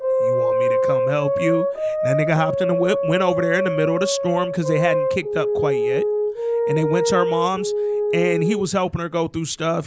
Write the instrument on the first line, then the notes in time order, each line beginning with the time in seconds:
horn
0.00 C5
1.15 C#5
1.74 D#5
2.34 C#5
4.62 C5
5.21 G#4
6.35 A#4
7.53 G#4